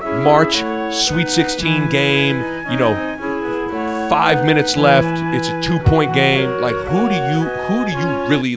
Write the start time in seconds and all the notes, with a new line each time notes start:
0.00 C#4 E4 G#4 E5
0.52 A3 C#5 F#5
1.05 B3 D#4 B4
1.58 E3 E4 G#5
2.14 E4
2.39 D#4
2.64 C#4 D#4 D#5
2.91 C4
3.18 C#4 E4 G#4
3.42 B3
3.71 A3 C#5 F#5
4.20 B3 D#4 B4
4.73 E3 E4 G#5
5.81 D#3 F#4 F#5
6.06 E3
6.33 F#3 A#4 C#5
6.86 A#3 C#5 F#5
7.36 B3 D#5 G#5
7.91 C#4 F4 C#5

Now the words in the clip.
March Sweet 16 game, you know, 5 minutes left, it's a 2-point game. Like who do you who do you really